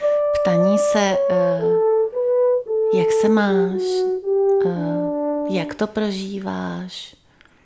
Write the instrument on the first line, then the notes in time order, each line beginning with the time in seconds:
horn
0.00 D5
1.07 C#5
1.59 A4
2.12 B4
2.66 A4
3.45 G4
3.69 F#4
4.22 G4
4.75 D4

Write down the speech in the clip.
ptaní se, eh, jak se máš, eh, jak to prožíváš,